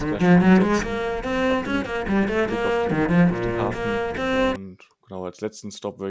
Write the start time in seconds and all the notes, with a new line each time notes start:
0.00 D#3
0.20 F3
0.41 F#3
0.61 G#3
0.83 A#3
1.23 C4
1.65 C#4
1.85 A#3
2.07 G3
2.28 A3
2.48 A#3
2.90 D#3
3.09 F3
3.30 A#2
3.73 A#3
4.17 C4